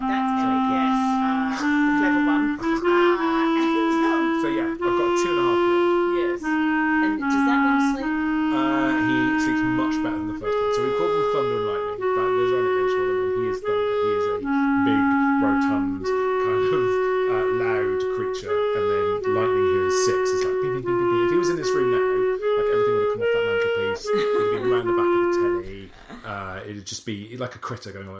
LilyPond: \new Staff \with { instrumentName = "clarinet" } { \time 4/4 \tempo 4 = 75 c'2 d'4~ d'16 e'16 f'8 | e'2 f'2 | dis'4 cis'4 dis'2~ | dis'4 gis'2 fis'4~ |
fis'4 gis'4 cis'2 | fis'2. gis'4 | fis'2 f'4 fis'4 | gis'4 ais'4 gis'8. fis'16 f'4 | }